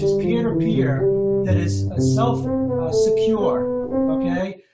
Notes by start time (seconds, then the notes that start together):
0.00 G3
0.22 F3
0.51 E3
0.73 C3
0.98 G3
1.47 G2
1.96 C3
2.43 C4
2.68 B3
2.90 A3
3.39 B3
3.91 C4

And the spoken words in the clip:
is peer to peer, that is uh, self uh, secure, okay?